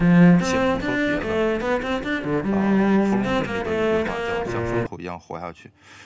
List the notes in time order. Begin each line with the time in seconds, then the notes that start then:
0.00 F3
0.40 C4
0.80 D4
1.22 A3
1.61 B3
1.82 C4
2.03 D4
2.24 D3
2.43 G3
3.24 C4
3.45 A#3
3.65 A3
4.07 A#3
4.46 A#2